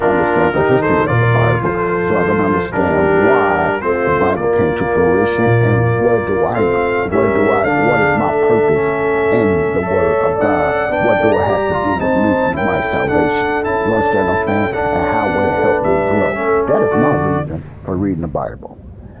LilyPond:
<<
  \new Staff \with { instrumentName = "trumpet" } { \time 4/4 \tempo 4 = 110 ais'4. c''8 d''4 c''4~ | c''4 ais'2 c''4 | d''1 | f''4 e''4 f''4 e''4~ |
e''2. fis''4 | g''8. ais''4~ ais''16 a''4 g''4 | fis''4 a''4. g''8 fis''4~ | fis''4 e''4. d''4. | }
  \new Staff \with { instrumentName = "horn" } { \time 4/4 f'4 g'8 a'8 ais'4 a'4~ | a'4 g'2 f'4~ | f'1~ | f'4 ais'4 a'8 gis'8 a'4~ |
a'2 cis''4 d''4~ | d''2 c''4 ais'8 a'8~ | a'1 | b'2 a'2 | }
  \new Staff \with { instrumentName = "trombone" } { \time 4/4 d'4 dis'4 f'2~ | f'4 d'2 c'4 | ais1 | c'4 cis'4 d'2 |
cis'2 a'2 | d'4 g'8 f'8 dis'4 e'4 | d'4 e'8 d'8 e'4 d'4~ | d'2 cis'4 fis'4 | }
  \new Staff \with { instrumentName = "tuba" } { \time 4/4 ais4 dis4 ais,4 f4~ | f4 g2 a4 | ais2 ais,4 ais4 | a4 g4 d4 a4~ |
a2. d'8 cis'8 | b8 a8 g4 c'4 cis'4 | d'4 cis'2 d'8 cis'8 | b8 a8 g4 a4 d4 | }
>>